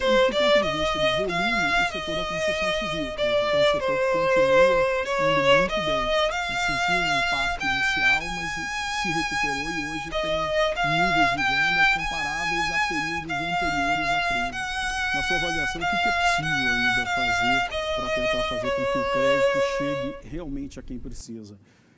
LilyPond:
\new Staff \with { instrumentName = "violin" } { \time 4/4 \tempo 4 = 95 c''8 d''8 dis''4 f''4 dis''4~ | dis''4 d''4 c''2 | cis''4 dis''4 f''2 | g''4 gis''2. |
dis''4 f''4 g''4 gis''4~ | gis''4 f''2 fis''4~ | fis''4 f''4 fis''4 f''4 | dis''4. cis''2~ cis''8 | }